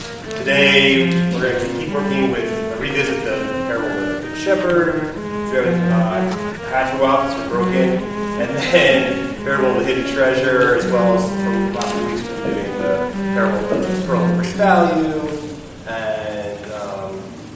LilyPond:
\new Staff \with { instrumentName = "cello" } { \time 4/4 \tempo 4 = 128 ais8 a8 g4 f4 ais,4 | g4 a4 ais4 c'4 | d'4 dis'4 dis4 gis4 | f4 fis8 gis8 ais8 c'8 cis'4 |
fis4 gis4 ais8 c'8 cis'4 | gis4 cis'4 cis4 fis4 | g4 gis4 ais4 b4 | g4 gis8 fis8 f4 fis4 | }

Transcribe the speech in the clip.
today, we're going to keep working with, uh, revisit the parable of the Good Shepherd, which we haven't uh, had for a while, it's been broken. And then parable of the hidden treasure, as well as for last few weeks, we've been doing the parable of the pearl of great value and um,